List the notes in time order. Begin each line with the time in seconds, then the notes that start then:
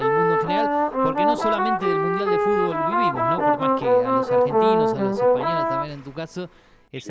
0.00 A4
0.46 D4
0.92 C4
1.14 D4
1.40 E4
1.58 F#4
1.81 G4
2.25 G#4
2.70 E4
2.91 F4
3.16 E4
3.39 D4
3.58 C4
3.83 B3
4.04 C4
4.26 B3
4.51 A3
4.96 G3
5.16 B3
5.42 E4